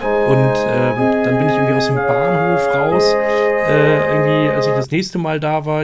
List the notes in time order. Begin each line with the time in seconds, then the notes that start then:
0.00 G#3 D#4 C5 G#5
0.96 C4 G#4 D#5
1.91 C#4 C#5 F5
2.91 G#3 C5 D#5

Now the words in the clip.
Und ähm, dann bin ich irgendwie aus dem Bahnhof raus, äh, irgendwie, als ich das nächste Mal da war.